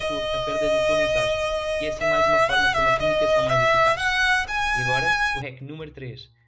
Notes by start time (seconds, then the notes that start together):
0.00 D#5
2.00 E5
2.49 F#5
2.74 E5
2.99 D#5
3.48 E5
3.96 F#5
4.48 G#5